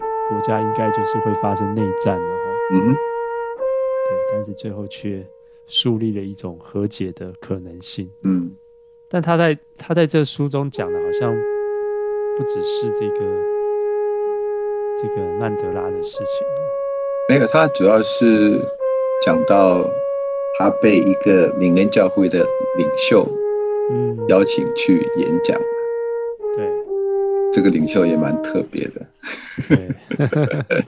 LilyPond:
\new Staff \with { instrumentName = "horn" } { \time 4/4 \tempo 4 = 67 a'2 ais'2 | c''4 ais'2.~ | ais'1 | gis'1~ |
gis'2 cis''2~ | cis''4 c''4 cis''2~ | cis''4 c''4 gis'4 ais'4~ | ais'4. gis'8 g'4 dis'4 | }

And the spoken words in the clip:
国家应该就是会发生内战了哈。嗯哼，对，但是最后却树立了一种和解的可能性。嗯，但他在他在这书中讲的，好像不只是这个。这个曼德拉的事情没有，他主要是讲到他被一个灵恩教会的领袖，嗯，邀请去演讲。对，这个领袖也蛮特别的。对，